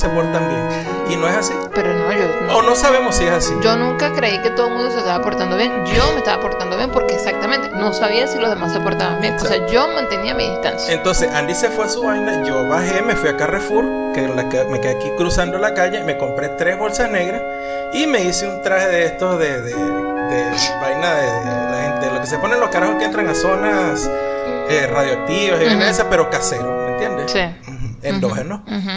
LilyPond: <<
  \new Staff \with { instrumentName = "trumpet" } { \time 4/4 \tempo 4 = 70 gis''4 fis''4 e''4 dis''4 | cis''2 dis''2 | e''4 fis''4 gis''4 e''4 | fis''2 gis''8 fis''8 f''8 fis''8 |
gis''2 f''2~ | f''2. fis''8 gis''8 | a''4 gis''4 a''4 gis''8 fis''8 | e''2. dis''4 | }
  \new Staff \with { instrumentName = "horn" } { \time 4/4 b'4 ais'4 b'2~ | b'4 ais'4 b'2~ | b'4 a'4 gis'4 cis''4~ | cis''4 b'8 a'8 gis'2~ |
gis'4 c''4 cis''2~ | cis''2. b'4 | cis''4 d''4 cis''4 b'4 | cis''2 ais'4 b'4 | }
  \new Staff \with { instrumentName = "trombone" } { \time 4/4 dis'4 cis'4 gis'4 fis'4 | gis'4 fis'2. | b8 cis'8 dis'4 e'2~ | e'4 d'4 dis'4 cis'4 |
dis'4 gis'2.~ | gis'2. fis'4~ | fis'2 e'8 fis'8 gis'4~ | gis'4 cis'4 fis'2 | }
  \new Staff \with { instrumentName = "tuba" } { \time 4/4 e4 fis4 gis8 ais8 b4 | e4 fis4 b4 a4 | gis4 fis4 e4 a4 | ais4 b4 c'4 cis'4 |
c'4 gis4 cis'2~ | cis'2. d'4 | cis'4 b4 cis'8 dis'8 e'8 dis'8 | cis'8 b8 ais8 gis8 fis4 b4 | }
>>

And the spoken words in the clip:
se portan bien. Y no es así. Pero no, yo no. O no sabemos si es así. Yo nunca creí que todo el mundo se estaba portando bien. Yo me estaba portando bien porque exactamente no sabía si los demás se portaban bien. O sea, yo mantenía mi distancia. Entonces Andy se fue a su vaina, yo bajé, me fui a Carrefour, que, la que me quedé aquí cruzando la calle, me compré tres bolsas negras y me hice un traje de estos de, de, de vaina de, de la gente, lo que se ponen los carajos que entran a zonas eh, radioactivas y vaina de esas, pero casero, ¿me entiendes? Sí. Endógeno.